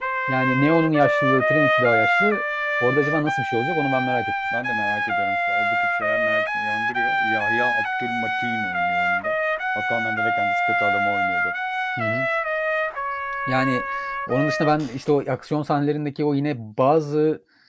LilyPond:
\new Staff \with { instrumentName = "trumpet" } { \time 4/4 \tempo 4 = 130 c''2 d''4 dis''4 | f''4 d''2 g''4~ | g''2 gis''4 f''4~ | f''4 dis''4 gis''4 g''4 |
gis''4 fis''2 f''4 | dis''8. fis''4~ fis''16 f''2~ | f''4 fis''4 e''4 dis''4 | cis''2. dis''4 | }